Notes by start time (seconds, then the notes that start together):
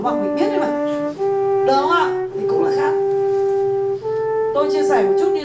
0.03 D4
1.16 G4
1.72 F#4
2.30 G4
4.01 A4
4.56 G4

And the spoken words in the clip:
mặc mình biết đấy mà. Được không ạ? Thì cũng là khát tôi chia sẻ một chút như